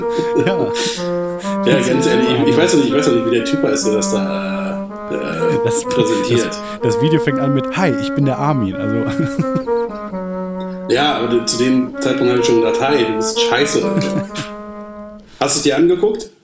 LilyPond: \new Staff \with { instrumentName = "bassoon" } { \time 4/4 \tempo 4 = 126 ais2 f4 g4 | a4 ais4 c'4 cis'4 | g2~ g16 gis4 ais8.~ | ais16 b4 gis4 ais4 c'8.~ |
c'16 cis'4 gis4 cis'4. c'16~ | c'16 ais8 gis8 fis4.~ fis16 gis4~ | gis4 cis'4 ais4 a4 | ais8 gis8 g4 gis2 | }